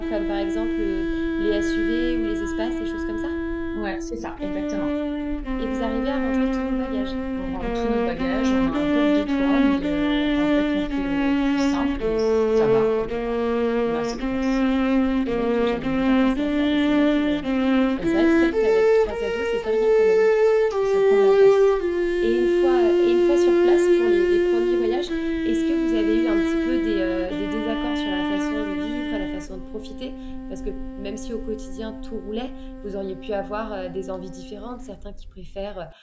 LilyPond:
\new Staff \with { instrumentName = "viola" } { \time 4/4 \tempo 4 = 55 e'1 | d'4 c'2 ais8 c'8 | d'8 cis'8 d'4 cis'4 a4 | ais4 c'4 ais8 c'8 d'4 |
c'8 e'8 a'8 ais'8 a'4 g'4 | f'2. e'4~ | e'4 d'2 c'4~ | c'1 | }